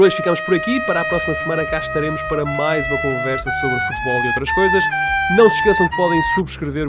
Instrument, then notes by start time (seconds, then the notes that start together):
trumpet
0.01 D#5
2.44 E5
3.45 F#5
3.91 G#5
4.46 A5
4.91 G5
5.39 A5
5.91 A#5